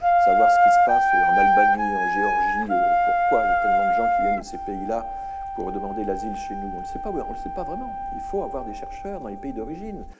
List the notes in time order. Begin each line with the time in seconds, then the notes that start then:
0.00 F5
0.87 G5
1.76 G#5
2.68 F5
4.39 G5